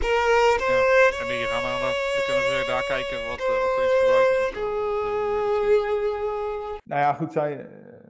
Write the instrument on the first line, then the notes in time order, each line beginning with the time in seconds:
violin
0.02 A#4
0.59 C5
1.11 C#5
3.39 C5
4.54 G#4